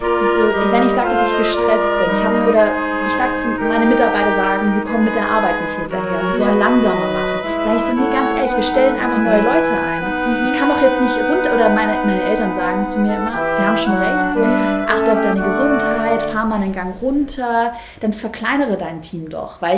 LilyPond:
<<
  \new Staff \with { instrumentName = "flute" } { \time 4/4 \tempo 4 = 117 d''4 dis''4 f''8 dis''8 d''4 | dis''4 c''2 ais'4~ | ais'4. b'2 cis''8~ | cis''8 dis''2 e''4 fis''8~ |
fis''4. gis''2 fis''8~ | fis''1~ | fis''2 e''4 fis''4 | e''2 d''2 | }
  \new Staff \with { instrumentName = "oboe" } { \time 4/4 ais'2 c''4 ais'4~ | ais'4 gis'2 g'4~ | g'4. gis'2 ais'8~ | ais'8 b'2. cis''8~ |
cis''8 b'2.~ b'8~ | b'1~ | b'4. a'8 g'4 fis'4 | b'4 a'8 g'8 fis'2 | }
  \new Staff \with { instrumentName = "clarinet" } { \time 4/4 f'4 g'4 f'2 | dis'1~ | dis'2.~ dis'8 fis'8~ | fis'2~ fis'8 e'4.~ |
e'8 dis'4 e'2 dis'8~ | dis'1~ | dis'2 e'4. d'8~ | d'4 cis'4 a2 | }
  \new Staff \with { instrumentName = "bassoon" } { \time 4/4 ais4 g4 a4 ais8 gis8 | g4 gis4 gis,4 dis4~ | dis4. gis2 fis8~ | fis8 b4 fis4 gis4 a8~ |
a8 b8 a8 gis8 fis8 e4 b8~ | b1~ | b2 e4 fis4 | g4 a4 d2 | }
>>